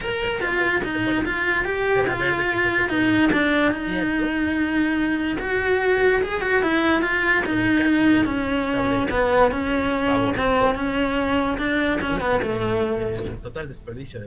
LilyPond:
\new Staff \with { instrumentName = "cello" } { \time 4/4 \tempo 4 = 145 ais'4 f'4 dis'4 f'4 | g'4 f'2 dis'4 | d'4 dis'2.~ | dis'4 fis'2 gis'8 fis'8 |
e'4 f'4 dis'2 | cis'2 b4 cis'4~ | cis'4 c'4 cis'2 | d'4 cis'8 b8 a2 | }